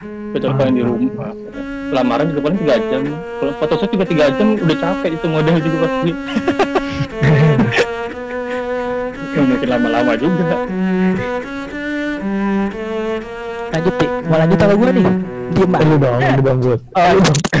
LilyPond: \new Staff \with { instrumentName = "cello" } { \time 4/4 \tempo 4 = 118 gis2. cis'4~ | cis'4 a4 ais2 | c'4 cis'4 ais4 c'4 | cis'2 a4 ais4 |
b2 cis'4 d'4 | b4 fis4 b8 cis'8 d'4 | g4 a4 ais4 b4 | e4 fis4 b,2 | }